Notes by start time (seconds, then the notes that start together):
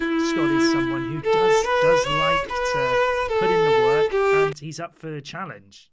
0.00 E4
1.23 A4
1.64 B4
2.04 C#5
2.49 B4
3.28 A4
4.11 G4